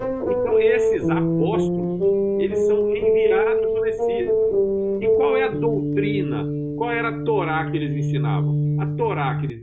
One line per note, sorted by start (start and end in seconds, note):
0.00 0.24 C4
0.25 0.48 B3
0.48 0.98 A3
1.01 1.51 E3
1.52 1.99 F3
1.99 2.49 G3
2.50 3.00 G#3
3.00 3.98 A3
3.98 4.23 A#3
4.25 4.50 A3
4.51 5.01 G3
5.02 5.51 A3
5.51 9.50 D3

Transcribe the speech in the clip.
Então, esses apóstolos, eles são enviados do Messias. E qual é a doutrina? Qual era a Torá que eles ensinavam? A Torá que eles